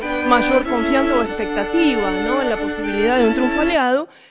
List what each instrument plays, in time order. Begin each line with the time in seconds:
0.00 cello B3, viola D4, violin B4 G5
0.63 cello C#4, viola E4, violin A4 E5
1.25 cello D4, viola D4, violin F#5
2.83 violin G5
3.11 cello C#4, viola E4, violin A5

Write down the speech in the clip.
mayor confianza o expectativa, ¿no? En la posibilidad de un triunfo aliado,